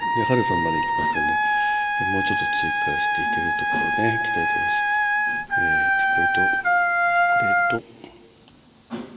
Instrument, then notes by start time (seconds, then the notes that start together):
trumpet
0.00 A#5
1.14 G#5
5.48 G5
6.63 F5